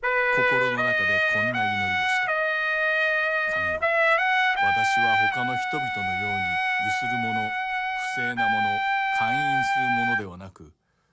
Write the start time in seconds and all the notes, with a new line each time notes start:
0.02 B4
0.76 D#5
1.53 F#5
2.27 D#5
3.81 E5
4.17 F#5
4.56 G5
5.31 F#5
8.36 G5